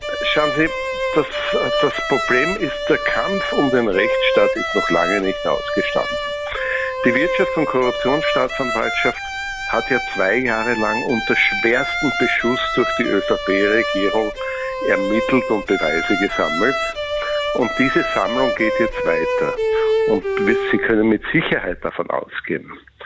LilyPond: \new Staff \with { instrumentName = "violin" } { \time 4/4 \tempo 4 = 92 d''4 c''4 d''4 e''4 | d''2 c''4 e''4 | d''2 c''2 | d''4 e''8 f''8 g''2 |
a''4 g''4 f''4 e''4 | d''2 c''2 | f''4 e''4 d''4 e''4 | d''8 c''8 b'4 a'4 g'4 | }